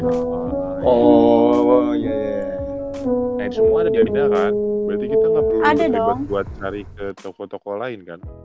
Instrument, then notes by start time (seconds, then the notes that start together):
tuba
0.00 B3
0.48 C#4
0.99 D4
2.04 C#4
3.04 B3
3.55 A3
4.06 G#3
5.08 A3